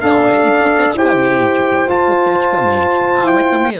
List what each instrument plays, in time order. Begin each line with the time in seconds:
0.00 tuba D4, trombone A4, horn D5, trumpet F5
0.94 tuba E4, trombone G4, horn C5, trumpet G5
1.87 tuba F4, trombone F4, trumpet A5
3.22 tuba E4, trumpet G5